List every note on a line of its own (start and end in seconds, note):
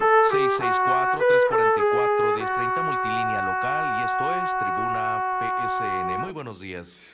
0.00 0.30 A4
0.30 0.60 G4
0.60 1.19 F#4
1.19 1.49 B4
1.51 1.78 A4
1.78 2.38 G#4
2.39 6.29 F#4